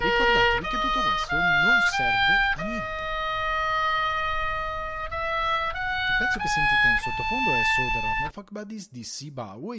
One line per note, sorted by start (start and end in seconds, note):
0.00 0.61 A#4
0.63 1.26 D#5
1.29 1.91 F5
1.91 2.55 G5
2.58 5.10 D#5
5.10 5.74 E5
5.74 6.37 F#5
6.39 7.02 G#5
7.02 8.29 A5